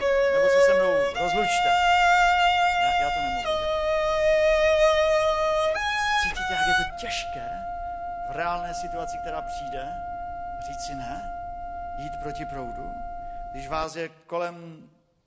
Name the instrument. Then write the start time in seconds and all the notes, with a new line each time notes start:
violin
0.00 C#5
1.14 F5
3.45 D#5
5.74 G#5
6.36 F#5
6.89 F5